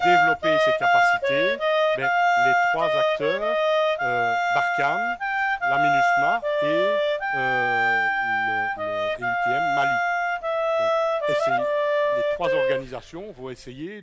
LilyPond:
\new Staff \with { instrumentName = "clarinet" } { \time 4/4 \tempo 4 = 150 f''4 dis''4 f''4 cis''4 | dis''4 f''2 dis''4 | cis''8 dis''4. f''2~ | f''4 g''4 f''2 |
d''2 g''2~ | g''2 dis''4 f''4~ | f''2 e''2 | d''8 e''16 f''16 d''2 c''4 | }